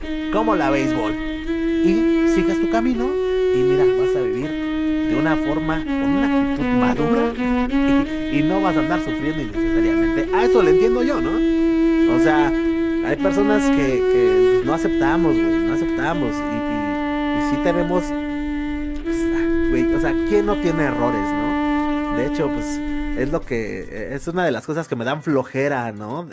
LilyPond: \new Staff \with { instrumentName = "viola" } { \time 4/4 \tempo 4 = 82 dis'2 e'2 | fis'2 dis'2 | cis'4 b8 ais8 b8 cis'8 dis'4~ | dis'4 e'4 fis'4 e'4~ |
e'2 cis'4 fis'4 | e'2 d'2~ | d'2 e'2 | d'1 | }